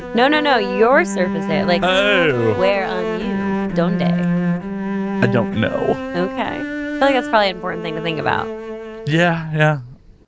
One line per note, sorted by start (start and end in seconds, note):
0.00 0.91 B3
0.91 1.83 G3
1.84 2.30 C4
2.30 2.74 B3
2.74 3.20 A3
3.23 3.69 G3
3.72 4.61 F3
4.61 5.53 G3
5.55 6.45 C4
6.45 7.37 D4
7.37 9.21 A3